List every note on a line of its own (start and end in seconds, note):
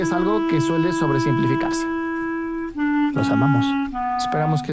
0.00 2.72 E4
2.74 3.12 D4
3.12 3.90 C#4
3.90 4.68 B3